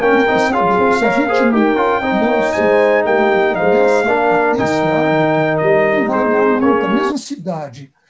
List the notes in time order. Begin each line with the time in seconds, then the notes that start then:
0.00 A#3 C#4 A#4 G5
0.27 C4 D#4
0.50 C#4 F4 G#4 F5
0.78 C4
1.01 A#3 A#4 C#5
1.28 G#4 C5
1.51 D#4 G4 A#4 G5
1.75 C#4 F4
2.01 C4 D#4 D#5
2.26 A#3 C#5
2.52 G#3 C5 G#5
3.04 A#3 G4 G5
3.55 G#3 C5 F5
4.05 A#3 D4 A#4
4.58 D#3 D#4 G5
5.57 G3 D#5
6.11 G#3 G#4 C5
6.60 A#3 C#4 C#5
6.88 G4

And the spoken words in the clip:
sabe, se a gente não, não, se, não começa a ter esse hábito, não vai olhar nunca, mesmo a cidade.